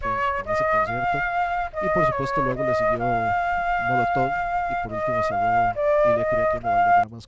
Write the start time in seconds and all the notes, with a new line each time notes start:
0.01 C#5
0.45 D#5
0.85 F5
1.73 D#5
2.11 C#5
2.55 D#5
2.99 F5
4.89 D#5
5.31 F5
5.75 D5
6.16 D#5
6.63 F5